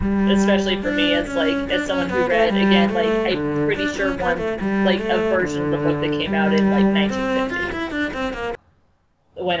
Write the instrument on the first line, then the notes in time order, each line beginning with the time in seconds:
cello
0.00 G3
0.83 D4
1.26 C#4
1.69 D4
1.89 C#4
2.09 B3
2.30 A3
2.49 G3
2.89 A3
3.33 D3
3.75 D4
3.97 C#4
4.20 B3
4.37 A3
4.60 G3
4.98 A3
5.41 D3
6.26 G3
7.09 C4
7.50 F4
7.72 E4
7.91 D4
8.13 C4
8.33 A#3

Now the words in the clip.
especially for me as like as someone who read again like I'm pretty sure one like a version of the book that came out in like 1950 when